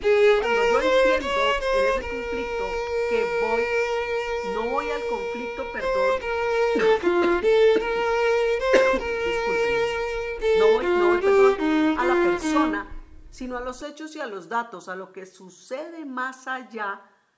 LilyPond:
\new Staff \with { instrumentName = "violin" } { \time 4/4 \tempo 4 = 150 gis'4 ais'4 c''4 cis''4 | c''4 ais'2.~ | ais'1~ | ais'2~ ais'8 c''4 ais'8~ |
ais'4 a'8 f'4 a'4 ais'8~ | ais'4. c''4 ais'4.~ | ais'2 a'4 f'4 | g'4 dis'4 f'4 dis'4 | }